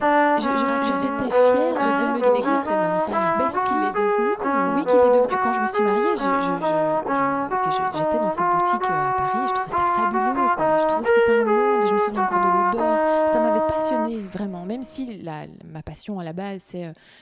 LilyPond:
\new Staff \with { instrumentName = "trombone" } { \time 4/4 \tempo 4 = 136 d'4 cis'2 b4 | cis'4 b8 cis'8 dis'4 e'4 | fis'4 gis'4 cis'4 b4 | fis'4 gis'4 cis'4 dis'4 |
cis'4 fis'4 dis'4 f'4 | fis'2 f'4 fis'8 f'8 | dis'4 ais'4 gis'4. fis'8 | f'4 dis'2. | }